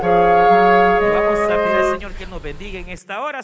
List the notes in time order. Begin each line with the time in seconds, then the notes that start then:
0.00 F3 G#4 C#5 F5
0.49 F#3
1.00 G#3 D#5
1.48 C5
1.71 F#4